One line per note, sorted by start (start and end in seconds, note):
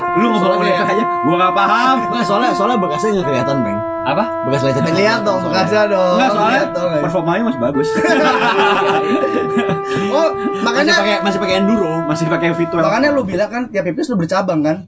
0.00 3.16 F4
3.19 7.73 E4
7.73 8.51 A4
8.51 10.86 G4
10.86 13.23 E4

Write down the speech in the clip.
Lu ngomong kayak- aja Gua gak paham Nggak, soalnya soalnya bekasnya nggak kelihatan, Bang. Apa? Bekas lecet. lihat dong bekasnya dong. Enggak soalnya. Performanya masih bagus Oh, Masih makanya pakai masih pakai enduro. Masih pakai V12 makanya lu bilang kan tiap pipis lu bercabang kan?